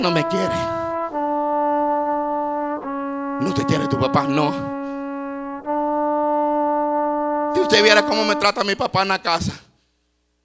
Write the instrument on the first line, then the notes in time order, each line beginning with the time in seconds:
trombone
0.00 E4
1.11 D4
2.83 C#4
5.64 D4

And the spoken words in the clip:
no me quiere. No te quiere tu papá, no. Si usted viera cómo me trata mi papá en la casa,